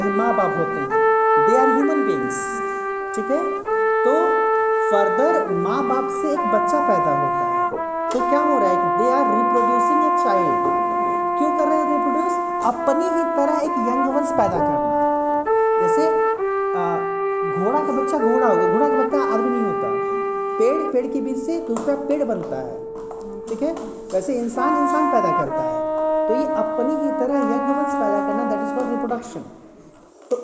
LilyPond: \new Staff \with { instrumentName = "trombone" } { \time 4/4 \tempo 4 = 66 g'4 a'4 g'2 | a'2 g'4 f'4~ | f'8 e'8 f'2.~ | f'2 e'4 f'8 e'8 |
d'4 a'4 g'2 | a'4 g'2 a'4~ | a'2. f'4 | dis'2 cis'2 | }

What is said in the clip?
हैं माँ बाप होते हैं। दे आर ह्यूमन बींग्स ठीक है? तो फर्दर माँ बाप से एक बच्चा पैदा होता है। तो क्या हो रहा है कि they are reproducing a child क्यों कर रहे हैं रिप्रोड्यूस अपनी ही तरह एक यंग वंश पैदा करना। जैसे घोड़ा का बच्चा घोड़ा होगा। घोड़ा का बच्चा आदमी नहीं होता। पेड़ पेड़ के बीच से दूसरा पेड़ बनता है। ठीक है? वैसे इंसान इंसान पैदा करता है। तो ये अपनी ही तरह यंग वंश पैदा करना दैट इज़ कॉल्ड रिप्रोडक्शन तो